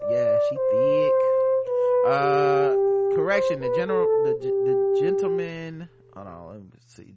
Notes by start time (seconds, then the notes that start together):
0.00 D5
0.55 C5
1.65 B4
2.18 G4
3.31 C5
3.60 B4
3.85 A4
4.40 G4